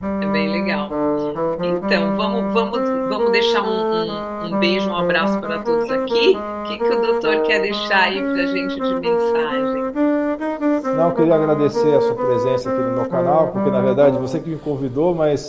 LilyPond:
\new Staff \with { instrumentName = "bassoon" } { \time 4/4 \tempo 4 = 133 g2 d4 e8 f8 | g2 c'4 ais4 | a4 gis4 g4 f8 g8 | gis8 ais8 c'8 ais8 gis4 ais4 |
dis4 gis4 cis'4. c'8 | ais4 c'4 d'4 dis'8 d'8 | c'8. ais16 gis4 ais4 b4 | c'4 f4 g4 c4 | }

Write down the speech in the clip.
É bem legal. Então, vamos, vamos, vamos deixar um, um, um, beijo, um abraço para todos aqui. O que, que o doutor quer deixar aí para a gente de mensagem? Não, queria agradecer a sua presença aqui no meu canal, porque na verdade você que me convidou, mas.